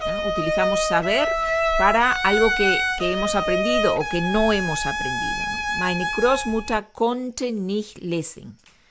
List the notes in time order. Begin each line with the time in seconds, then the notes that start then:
0.00 D#5
1.03 E5
2.00 F#5
3.00 D#5
4.00 G#5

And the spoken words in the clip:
¿ya? Utilizamos saber para algo que, hemos aprendido o que no hemos aprendido. ¿no? Meine Großmutter konnte nicht lesen.